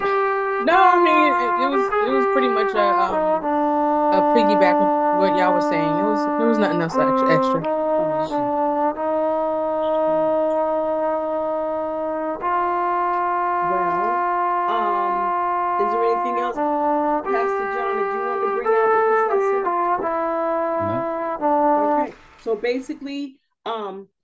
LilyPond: \new Staff \with { instrumentName = "trombone" } { \time 4/4 \tempo 4 = 87 g'4 f'4. g'16 gis'16 g'4 | f'8 dis'8 d'2.~ | d'2 c'4 dis'4 | d'4 dis'2.~ |
dis'2 f'2~ | f'1 | d'4 g'2 a'4 | g'8 f'8 e'2 d'4 | }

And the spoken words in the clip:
No, I mean it, it was it was pretty much a um a piggyback with what y'all was saying. It was there was nothing else extra. extra. Oh, okay. Well, um, is there anything else, Pastor John, that you want to bring out with this lesson? No. Okay. So basically, um